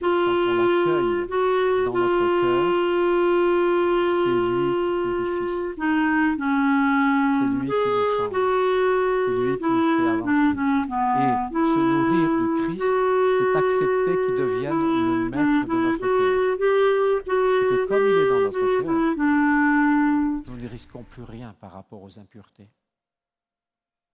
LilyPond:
\new Staff \with { instrumentName = "clarinet" } { \time 4/4 \tempo 4 = 94 f'2 fis'4 f'4~ | f'1~ | f'4 dis'4 cis'2 | gis'4 fis'2 e'4 |
d'8 cis'8 b4 e'2 | fis'2. e'4 | d'8 e'8 fis'4 g'4 fis'4 | g'4 fis'8 e'8 d'2 | }